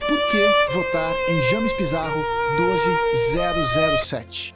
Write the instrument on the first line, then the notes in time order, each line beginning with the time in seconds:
violin
0.01 D5
0.67 C5
2.02 A#4
3.36 D#5